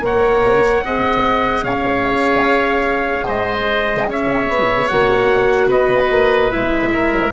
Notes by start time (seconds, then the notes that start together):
0.00 A#3 A#4 C#5 F#5
0.84 C4 G#4 D#5
1.61 C#4 C#5 F5
3.25 G#3 C5 D#5
4.07 C#4 C#5 E5
4.48 B3
4.87 A#3 F#4 F#5
5.67 B3 B4 D#5
6.10 A#3
6.51 G#3 E4 E5
6.93 A#4